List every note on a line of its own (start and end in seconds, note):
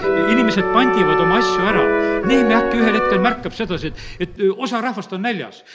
0.00 0.56 G3
0.00 0.57 E4
0.00 0.58 B4
0.00 0.56 E5
0.56 1.67 F#3
0.56 1.68 F#4
0.56 1.67 A4
0.56 2.21 D5
1.67 2.25 G#3
1.67 2.23 E4
1.67 2.22 B4
2.21 2.79 A#3
2.21 2.78 C#4
2.21 3.33 F#4
2.21 2.77 C#5
2.78 3.34 B3
2.78 3.35 B3
2.78 3.20 D5
3.22 3.36 E5